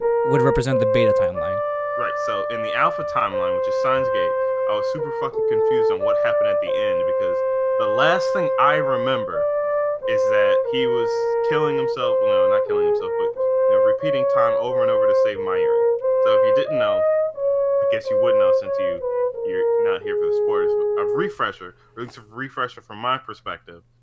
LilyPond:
\new Staff \with { instrumentName = "horn" } { \time 4/4 \tempo 4 = 90 ais'4 c''4 d''2~ | d''4 c''2~ c''8 ais'8 | a'4 d''4 c''2~ | c''2 d''4 c''4 |
ais'2 c''4 gis'8 ais'8 | c''4 cis''4 c''4 ais'4 | c''4 dis''4 cis''4 c''4 | cis''8 b'8 ais'4 gis'2 | }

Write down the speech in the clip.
would represent the beta timeline. right, so in the Alpha timeline, which is Steins Gate, I was super fucking confused on what happened at the end because the last thing I remember is that he was killing himself. Well, no, not killing himself, but you know, repeating time over and over to save Mayuri. So if you didn't know, I guess you would know since you you're not here for the spoilers. But a refresher, or at least a refresher from my perspective,